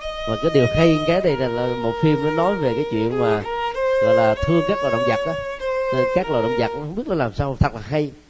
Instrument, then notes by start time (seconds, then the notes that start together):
violin
0.00 D#5
1.27 A#4
3.10 G#4
3.43 A#4
3.74 C5
4.35 C#5
5.59 C5
6.22 A#4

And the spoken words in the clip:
Và cái điều hay cái đây là một phim nó nói về cái chuyện mà gọi là thương các loài động vật á. Nên các loài động vật không biết nó làm sao thật là hay.